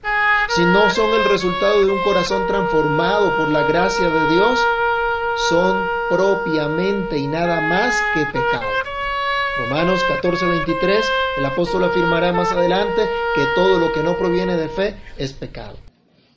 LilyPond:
\new Staff \with { instrumentName = "oboe" } { \time 4/4 \tempo 4 = 129 gis'4 ais'4 c''4 cis''4 | c''4 ais'2.~ | ais'1~ | ais'1 |
gis'2 ais'8 c''8 cis''4~ | cis''4 c''4 cis''4 c''4~ | c''4 ais'4. a'8 ais'4~ | ais'1 | }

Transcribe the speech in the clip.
si no son el resultado de un corazón transformado por la gracia de Dios, son propiamente y nada más que pecado. Romanos 14, 23, el apóstol afirmará más adelante que todo lo que no proviene de fe es pecado.